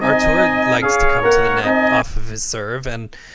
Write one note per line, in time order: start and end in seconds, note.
0.00 0.81 C4
0.00 0.81 D#4
0.00 0.81 D#5
0.00 0.81 G#5
0.81 1.22 C#4
0.81 1.22 G#4
0.81 1.62 C#5
0.81 1.21 F5
1.22 1.64 A#3
1.22 1.63 A#4
1.22 1.64 F#5
1.62 2.02 C4
1.62 2.02 D#4
1.62 2.02 D#5
1.62 2.02 G#5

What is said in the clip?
Artur likes to come to the net off of his serve, and